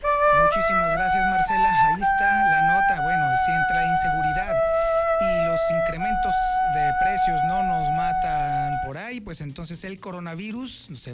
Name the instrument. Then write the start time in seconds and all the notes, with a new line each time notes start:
flute
0.02 D5
0.51 E5
0.96 F#5
1.47 A5
2.00 G5
2.95 F#5
4.46 E5
5.94 F#5